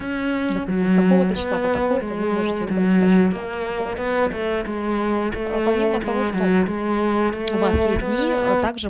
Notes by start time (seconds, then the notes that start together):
0.00 C#4
0.67 F#3
1.34 B3
2.01 G#3
2.69 F#3
3.31 A#3
3.97 B3
4.32 A3
4.65 G#3
5.34 A3
6.03 G#3
6.33 F#3
6.66 G#3
7.33 A3
8.00 B3